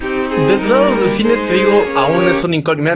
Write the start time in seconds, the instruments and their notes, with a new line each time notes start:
0.00 viola C4, cello C4, violin D#4 G4
0.29 violin G#4
0.57 cello G3, viola A#3, violin A#4
1.20 cello G#3, viola D#4, violin G#4 C5
1.82 cello A#3, viola C#4, violin C#5
2.12 violin G4